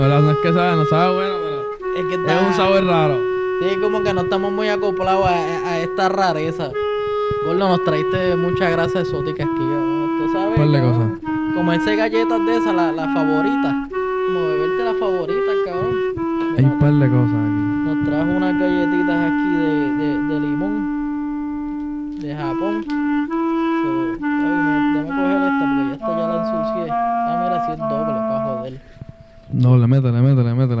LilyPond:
\new Staff \with { instrumentName = "clarinet" } { \time 4/4 \tempo 4 = 67 gis'2 fis'2~ | fis'2.~ fis'8 gis'8~ | gis'8 fis'2 e'4.~ | e'8 dis'4 e'4 cis'4 fis'8~ |
fis'4 g'8 fis'8 e'8 d'4.~ | d'1~ | d'4 e'8 d'8 e'4 d'4 | cis'4 a4 ais4 a4 | }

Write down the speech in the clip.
¿Verdad? No es que sabe, no sabe bueno, pero Es que es está... un sabor raro. Sí, como que no estamos muy acoplados a, a esta rareza. Gordo, nos traiste mucha grasa exótica aquí, cabrón. Esto sabes, Par de cabrón? Comerse galletas de esas, las la favoritas. Como beberte las favoritas, cabrón. Mira, Hay un par de cosas aquí. Nos trajo unas galletitas aquí de, de, de limón. De Japón. So, papi, me, déjame coger esta porque ya esta ya la ensucié. Ah, mira, si es doble, para joder. No, le métele, métele, métele.